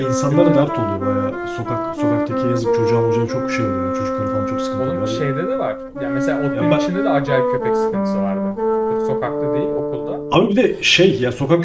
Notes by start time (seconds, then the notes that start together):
0.00 C4
0.31 D4
0.67 E4
0.99 C4
1.31 F4
1.64 E4
1.96 D4
2.28 C4
2.63 A#3
3.26 C4
5.94 C#4
6.58 D4
6.90 C#4
7.25 B3
7.59 A3
7.91 G3
8.55 A3
9.21 D3